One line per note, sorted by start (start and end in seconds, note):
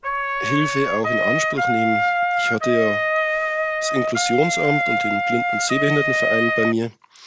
0.03 1.03 C#5
1.03 1.55 D#5
1.57 2.60 F5
2.60 4.14 D#5
4.14 5.69 F5
5.69 6.72 D#5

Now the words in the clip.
Hilfe auch in Anspruch nehmen. Ich hatte ja das Inklusionsamt und den Blinden- und Sehbehindertenverein bei mir.